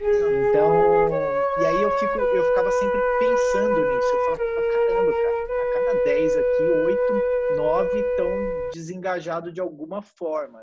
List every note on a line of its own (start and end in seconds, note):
0.00 1.09 G#4
1.10 2.18 C#5
2.18 4.36 B4
4.37 5.46 A#4
5.46 8.74 B4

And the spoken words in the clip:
Nossa. Então, e aí eu fico, eu ficava sempre pensando nisso. Eu falava, caramba, cara, a cada 10 aqui, oito nove estão desengajados de alguma forma,